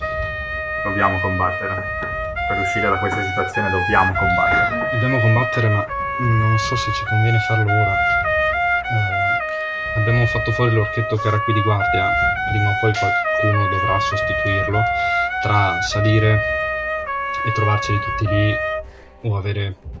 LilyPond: \new Staff \with { instrumentName = "trumpet" } { \time 4/4 \tempo 4 = 102 dis''1 | f''4 fis''4 gis''4 f''4 | dis''2 cis''2 | fis''4 f''4 dis''8 f''8 fis''8 f''8 |
dis''2. cis''4 | f''4 fis''4 f''8 dis''8 cis''4 | dis''4 f''4 fis''4 dis''4~ | dis''4 cis''2 dis''4 | }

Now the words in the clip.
Dobbiamo combattere per uscire da questa situazione dobbiamo combattere. Dobbiamo combattere, ma non so se ci conviene farlo ora. Eh, abbiamo fatto fuori l'orchetto che era qui di guardia, prima o poi qualcuno dovrà sostituirlo. Tra salire e trovarceli tutti lì o avere